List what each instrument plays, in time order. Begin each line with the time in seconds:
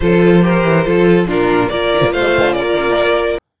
0.00 cello F3, viola F4, violin A4 C5
0.42 viola G4, violin A#4
0.64 cello E3
0.84 cello F3, viola F4, violin A4
1.26 cello A#2, viola D4, violin F4 A#4
1.69 cello A#3, viola F4, violin A#4 D5
2.12 cello A3, violin C5 F5
2.52 cello A#3, violin A#4 D5